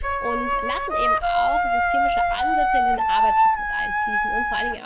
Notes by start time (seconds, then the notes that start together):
0.02 C#5
0.89 D#5
1.21 F5
2.36 F#5
2.97 A5
3.55 G#5